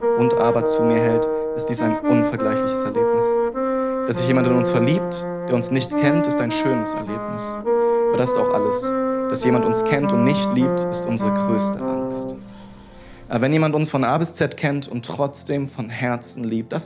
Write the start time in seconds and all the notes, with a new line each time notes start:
0.00 A#3
0.57 D#3
1.77 D#4
2.02 D4
2.37 C4
2.93 A#3
3.53 C4
4.13 F3
5.89 D4
6.46 D#4
7.06 G#3
7.63 A#3
8.23 B3
8.80 C4
9.40 A3
10.00 G3
10.57 F3
11.18 G3
11.76 C3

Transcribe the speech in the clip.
und Aber zu mir hält, ist dies ein unvergleichliches Erlebnis. Dass sich jemand in uns verliebt, der uns nicht kennt, ist ein schönes Erlebnis. Aber das ist auch alles. Dass jemand uns kennt und nicht liebt, ist unsere größte Angst. Aber wenn jemand uns von A bis Z kennt und trotzdem von Herzen liebt, das